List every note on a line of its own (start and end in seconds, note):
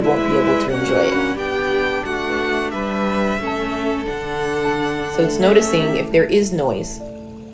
0.00 0.68 G#3
0.00 0.67 E4
0.00 0.70 B4
0.00 0.69 E5
0.69 1.35 A#3
0.69 1.37 C#4
0.69 1.35 F#4
0.69 1.36 F#5
1.35 2.03 B3
1.35 3.39 D4
1.35 2.02 G4
1.35 2.05 G5
2.05 2.72 A3
2.05 2.72 F#4
2.05 2.70 F#5
2.70 3.37 G3
2.70 3.39 B4
2.70 4.05 E5
3.37 4.05 A3
3.37 4.04 C#4
3.37 5.76 A4
4.04 5.41 D3
4.04 5.39 D4
4.04 5.39 F#5
5.39 6.08 A3
5.39 6.08 C#4
5.39 6.07 E5
5.76 6.10 G4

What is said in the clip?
won't be able to enjoy it. So it's noticing if there is noise,